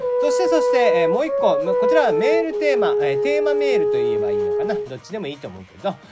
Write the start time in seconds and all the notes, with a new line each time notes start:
0.00 B4
1.25 C#5
1.64 B4
2.05 A4
2.49 G#4